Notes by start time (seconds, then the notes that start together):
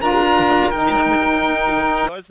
0.00 D4 F4 A#4 A#5
0.70 D#4 G5